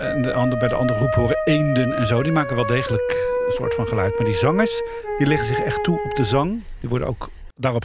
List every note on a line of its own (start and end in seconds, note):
0.00 2.15 D#5
2.15 2.87 C#5
2.87 3.59 B4
3.61 5.03 A#4
5.03 6.47 G#4